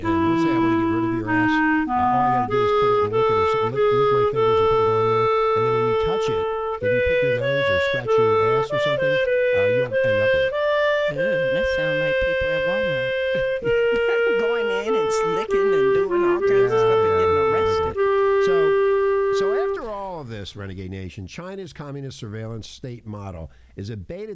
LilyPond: \new Staff \with { instrumentName = "clarinet" } { \time 4/4 \tempo 4 = 97 e'2 dis'4 b4 | gis'4 a'4 gis'4 a'4~ | a'2. b'4 | cis''4 a'4 d''8 c''8 b'4 |
c''4 d''4 c''2~ | c''2 ais'2 | a'4 g'4 f'8 g'8 a'4~ | a'4 g'2. | }